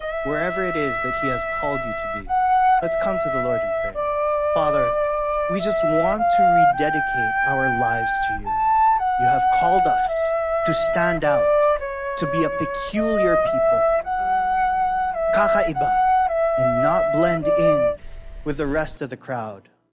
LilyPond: \new Staff \with { instrumentName = "flute" } { \time 4/4 \tempo 4 = 107 e''1 | fis''4 e''2 d''4~ | d''2 e''4 f''4 | g''2. a''4 |
fis''2 e''2 | d''4 cis''2 dis''4 | e''4 fis''2 e''4 | fis''4 e''2 d''4 | }